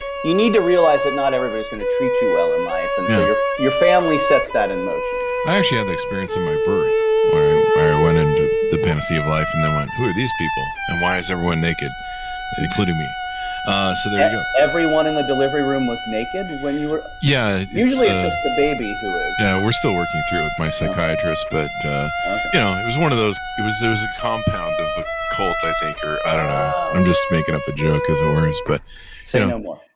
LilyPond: \new Staff \with { instrumentName = "violin" } { \time 4/4 \tempo 4 = 67 cis''2 b'4 cis''4 | d''8 cis''8 b'2 a'4~ | a'2 e''4 a''4 | g''8 fis''2.~ fis''8~ |
fis''1 | f''4 fis''4 f''4 dis''4 | f''2 fis''4 dis''4 | e''4 dis''8 cis''4. b'4 | }